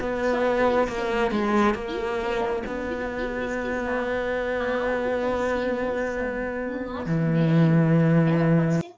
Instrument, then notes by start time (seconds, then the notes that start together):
cello
0.00 B3
0.87 A#3
1.31 G#3
1.74 A#3
2.66 B3
7.05 E3